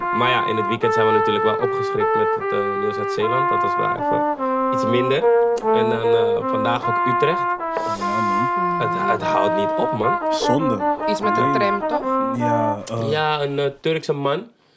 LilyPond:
\new Staff \with { instrumentName = "trombone" } { \time 4/4 \tempo 4 = 150 f'2 a'2 | g'4 a'4 g'2 | f'2 d'4 c'4~ | c'4 ais4 a4 ais4 |
c'4 f'2 e'4 | f'2. dis'4~ | dis'4 f'8 dis'8 d'8 c'8 d'8 dis'8 | f'4. dis'16 d'16 c'4 d'4 | }